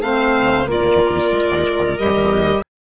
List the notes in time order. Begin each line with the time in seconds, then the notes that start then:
0.00 A3 C4 C5 F5
0.65 A#3 F4 A#4 D5
1.31 G#3
1.98 G3 G4 D#5